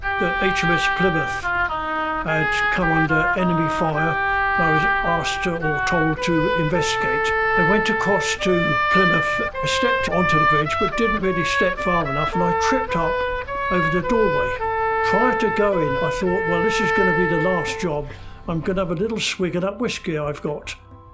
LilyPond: \new Staff \with { instrumentName = "oboe" } { \time 4/4 \tempo 4 = 107 g'2~ g'8 f'8 dis'4 | gis'4 g'8 f'8 dis'4 g'4~ | g'2 fis'4 b'4 | a'2. d''4~ |
d''4 c''4 d''4 e''8 d''8 | cis''4 d''8 e''8 a'4 b'4 | cis''4 b'4 a'2 | b'4 a'2. | }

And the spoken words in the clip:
that HMS Plymouth had come under enemy fire. And I was asked or told to investigate. I went across to Plymouth. I stepped onto the bridge but didn't really step far enough and I tripped up over the doorway. Prior to going, I thought, well, this is going to be the last job. I'm going to have a little swig of that whiskey I've got.